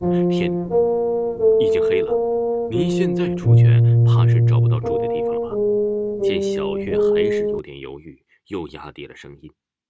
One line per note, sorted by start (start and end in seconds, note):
0.01 0.70 F3
0.70 1.39 A#3
1.39 2.08 A3
2.08 2.73 A#3
2.73 3.42 F3
3.44 4.82 A#2
4.83 5.50 A#3
5.50 6.18 G#3
6.18 6.87 G3
6.90 7.59 G#3